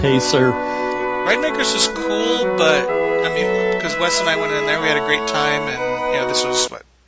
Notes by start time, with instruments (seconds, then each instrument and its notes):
0.00 bassoon B2, trombone D4, violin F#4, trumpet B4
0.97 bassoon B3
1.46 bassoon A3, trombone C#4
1.93 bassoon G#3, trombone B3, violin E4
2.41 bassoon F#3, violin F#4
2.87 bassoon E3, violin G#4, trumpet E5
3.34 bassoon F#3, violin A4
3.83 bassoon G#3, trombone E4, violin B4
4.33 violin G#4
4.76 bassoon A3, violin C#5, trumpet F#5
5.74 bassoon B3, trombone D#4, violin B4
6.20 violin F#4